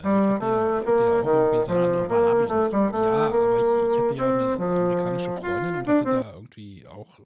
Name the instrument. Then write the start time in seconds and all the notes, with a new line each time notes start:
bassoon
0.03 G3
0.39 A3
0.85 A#3
1.23 D#3
1.68 F3
2.08 A#3
2.48 A3
2.71 G3
2.91 A3
3.30 A#3
4.17 C4
4.58 F3
5.42 F4
5.86 D4
6.04 C4